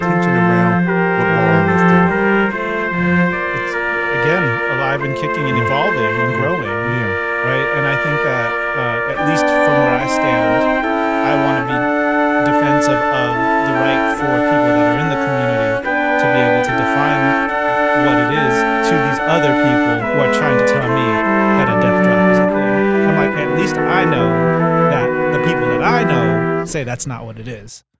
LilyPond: <<
  \new Staff \with { instrumentName = "trumpet" } { \time 4/4 \tempo 4 = 72 c''1 | d''2 c''2 | d''2. g''4~ | g''2 fis''4 a''4~ |
a''8 g''8 fis''2 g''4~ | g''4 fis''4 g''4 fis''4 | e''8 d''8 c''4 d''4 b'4~ | b'8 a'8 g'8 a'8 b'4 g'4 | }
  \new Staff \with { instrumentName = "trumpet" } { \time 4/4 a'4 ais'4 a'8 ais'8 c''4~ | c''8 ais'4. c''2 | ais'2. d''4 | c''8 ais'16 c''16 a'2.~ |
a'2. b'4 | a'1 | b'4 a'2 g'4 | fis'4 e'4 fis'4 e'4 | }
  \new Staff \with { instrumentName = "horn" } { \time 4/4 f'4 g'2 f'4~ | f'1~ | f'2. d'4 | dis'4 e'4 d'2 |
e'4 d'4 cis'4 d'4 | e'4 d'4 a4 d'4 | b4 e'4 d'4. e'8 | b1 | }
  \new Staff \with { instrumentName = "cello" } { \time 4/4 f4. e8 f8 g8 a8 f8 | ais2 a2 | ais2. b4 | c'4 cis'4 d'2 |
cis'4 d'4 cis'4 b4 | cis'4 d'4 cis'4 d'4 | gis4 a8 g8 fis4 g4 | dis4 e4 dis4 e4 | }
>>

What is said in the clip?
tension around what ballroom is today. It's again alive and kicking and Yeah. evolving and Yeah. growing. Yeah. right? And I think that uh, at least from where I stand, I want to be defensive of the right for people that are in the community to be able to define what it is to these other people who are trying to tell me that a death drop is a thing. And I'm like, at least I know that the people that I know say that's not what it is.